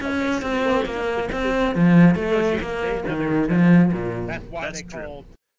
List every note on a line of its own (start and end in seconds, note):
0.00 0.42 C#4
0.42 0.85 C4
0.85 1.29 A#3
1.32 1.75 C4
1.75 2.15 F3
2.15 2.58 A3
2.60 3.03 A#3
3.08 3.48 D#3
3.48 3.92 F3
3.92 4.36 A#2